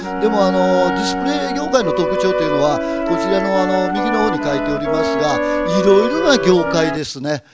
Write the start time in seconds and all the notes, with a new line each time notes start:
0.00 F#3 C#4 A#4 F#5
1.77 B3 F#4 B4 D5
2.63 C#4 E4 E5
3.06 A4
3.51 D4 F#5
3.93 B3 D5
4.36 G#3 B4 E5
4.82 A#3 C#4 C#5
5.25 B3 D4 D5
5.70 F#4 B4
6.10 E3 G4 C#5
6.55 C#4 A#4 D5
6.74 G#4 E5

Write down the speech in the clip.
でもあのディスプレイ業界の特徴というのはこちらのあの右の方に書いておりますがいろいろな業界ですね。